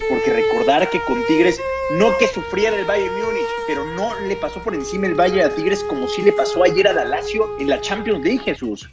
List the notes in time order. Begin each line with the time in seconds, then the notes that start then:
0.00 A4
0.78 A#4
1.56 C5
2.32 A#4
4.68 G#4